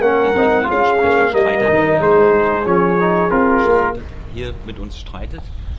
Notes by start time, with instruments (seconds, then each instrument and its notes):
0.00 tuba A#3, trombone C#4, horn A#4, trumpet F#5
0.34 tuba C4, trombone D#4
0.63 trombone F4, horn G#4
0.70 tuba C#4, trumpet F5
1.00 tuba A#3, trombone C#4
1.31 tuba G3, trombone A#3, horn A#4, trumpet D#5
1.66 tuba D#3, trombone D#4
2.00 tuba G#3, horn G#4, trumpet C5
2.64 tuba F3, trombone C#4, trumpet C#5
3.00 trombone D#4
3.30 tuba C4, trombone F4, trumpet A#4
3.64 tuba A#3